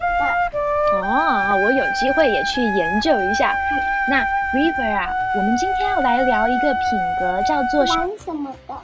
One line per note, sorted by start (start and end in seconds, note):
0.00 0.50 F5
0.52 1.01 D5
1.01 2.52 G5
2.52 3.02 G#5
3.04 5.03 G5
5.03 8.05 F#5